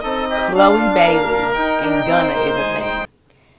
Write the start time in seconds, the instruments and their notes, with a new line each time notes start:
0.00 bassoon C4, trombone D#4, oboe A4, violin D#5
0.29 oboe G4
0.52 trombone D4, bassoon D4, oboe F4, violin F5
1.02 bassoon A#3, oboe A#4
1.53 trombone D#4, bassoon D#4, violin G5
1.82 bassoon D4
2.04 bassoon C4, oboe C5
2.33 bassoon A#3
2.56 bassoon G#3, violin G#5
2.81 violin G5